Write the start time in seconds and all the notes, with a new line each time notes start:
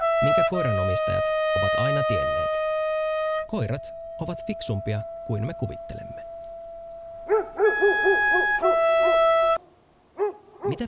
0.00 E5
0.52 D#5
3.45 E5
7.62 G#5
8.61 E5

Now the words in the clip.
minkä koiranomistajat ovat aina tienneet. Koirat ovat fiksumpia kuin me kuvittelemme. Mitä